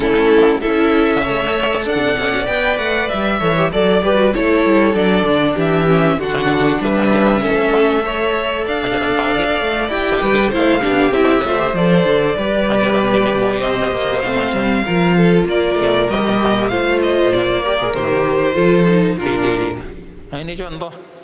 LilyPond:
<<
  \new Staff \with { instrumentName = "violin" } { \time 4/4 \tempo 4 = 97 a'4 e''2 fis''4 | g''8 fis''8 e''4 d''8 b'8 cis''4 | d''4 e''4 fis''4 e''4~ | e''2 f''2 |
g''4 f''4 e''4 d''4~ | d''2 dis''4 f''4~ | f''4 d''4 dis''4 f''8 dis''8 | d''4 c''2 ais'4 | }
  \new Staff \with { instrumentName = "violin" } { \time 4/4 e'4 a'4 cis''4 d''4~ | d''4. cis''8 d''4 a'4~ | a'4 g'4 fis'4 b'4 | a'4 cis''4 d''2~ |
d''8 b'8 c''8 g'4 c''4. | b'2 c''2 | ais'8 a'8 ais'2 c''4~ | c''8 ais'4. a'4 f'4 | }
  \new Staff \with { instrumentName = "viola" } { \time 4/4 cis'4 e'4 a'2 | b'4. a'16 g'16 a'8 g'16 fis'16 e'4 | d'4. cis'8 d'2 | cis'4 a'2. |
g'4 e'8 d'8 e'8 f'16 g'16 a'4 | g'2. c'4 | f'2 g'4 f'4~ | f'8 g'16 gis'16 g'4 f'8 dis'8 d'4 | }
  \new Staff \with { instrumentName = "cello" } { \time 4/4 a4 cis'4 a4 d'8 cis'8 | b8 a8 g8 e8 fis8 g8 a8 g8 | fis8 d8 e4 d4 g4 | a2 d'4. a8 |
e'8 g8 a8 b8 c'8 a8 f8 d8 | g2 c'8 ais8 a8 g8 | f4 ais8 a8 g4 a4 | ais4 dis4 f4 ais,4 | }
>>